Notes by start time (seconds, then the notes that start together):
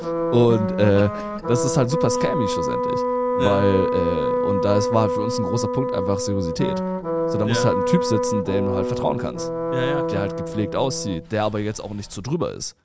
0.00 E3
0.47 F#3
0.93 G#3
1.42 E3
1.87 B3
6.57 F#3
7.01 E3
7.48 B3
8.44 B2
9.32 E3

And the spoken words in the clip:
Und äh, das ist halt super scammy schlussendlich. Ja. Weil, äh, und da ist, war halt für uns ein großer Punkt einfach Seriosität. So, da muss Ja. halt ein Typ sitzen, dem du halt vertrauen kannst. Ja, ja, Der klar. halt gepflegt aussieht, der aber jetzt auch nicht zu drüber ist.